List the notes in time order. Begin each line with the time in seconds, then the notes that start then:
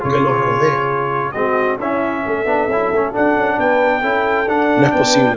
0.00 C#3 F4 G#4 C#5
1.31 G#3 C4 F#4 D#5
1.78 C#4 E4 E5
2.24 A3 A4
2.45 B3 D4
2.68 C#4 E4
2.92 A3 C#4
3.13 D4 F#5
3.36 C#4
3.57 B3 B4 G5
4.00 C#4 E4 A4
4.47 D4 F#5
4.91 B3 B4 G5